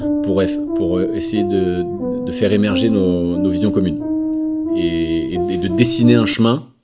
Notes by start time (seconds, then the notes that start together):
0.00 D4
0.67 E4
1.35 F4
1.99 B3
2.68 C4
3.33 D4
4.00 D#4
4.65 E4
5.35 F4
5.68 E4
6.01 D4